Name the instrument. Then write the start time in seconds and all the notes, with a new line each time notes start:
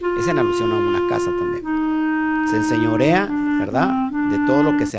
clarinet
0.00 F4
1.61 D#4
3.24 D4
3.70 C4
4.10 D4